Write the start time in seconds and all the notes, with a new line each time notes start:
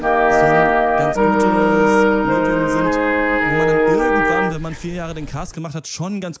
0.00 D#3 A#3 G4 D#5
1.14 G3 D#4 A#4
2.25 G#3 C5
2.84 G#4
3.40 D#3 A#4
3.97 G4